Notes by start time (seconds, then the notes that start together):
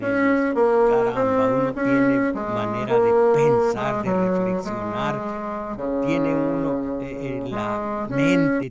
0.01 C#4
0.55 A#3
1.14 C4
1.75 C#4
2.34 G#3
2.88 A#3
3.75 G#3
4.04 F#3
4.64 G#3
5.76 C#3
7.50 G#3
8.08 C#4